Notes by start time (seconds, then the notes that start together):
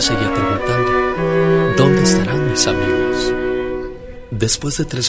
0.00 A#3 C#4 C#5 F#5
0.31 E5
0.56 B3 F#4 B4 D5
1.16 E3 G4 C#5
1.69 F#3 F#4 A#4
1.99 E4
2.25 B2 D#4 F#4 B4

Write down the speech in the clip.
seguía preguntando, ¿dónde estarán mis amigos? Después de tres